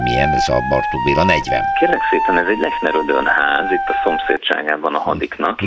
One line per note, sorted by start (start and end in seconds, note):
0.00 0.48 G5
0.49 0.95 G#5
0.95 1.43 A#5
1.46 1.94 G5
1.94 2.43 A5
2.43 3.40 A#5
3.40 4.37 G5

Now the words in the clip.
milyen, ez a Bartók Béla 40. Kérlek szépen, ez egy Lechner ház, itt a szomszédságában a Hadiknak, hm.